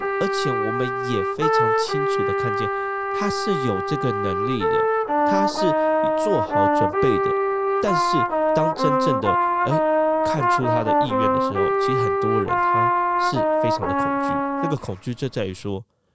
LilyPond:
\new Staff \with { instrumentName = "trombone" } { \time 4/4 \tempo 4 = 130 g'2. a'4 | g'1~ | g'2 a'4 d'4 | dis'2 d'4 g'4~ |
g'4 f'4 dis'4 c'4 | f'4 dis'4. f'8 dis'8 d'8 | c'4 g'2 f'4~ | f'4 dis'4 cis'2 | }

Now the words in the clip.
而且我们也非常清楚的看见，他是有这个能力的，他是做好准备的。但是，当真正的哎看出他的意愿的时候，其实很多人他是非常的恐惧。那个恐惧就在于说，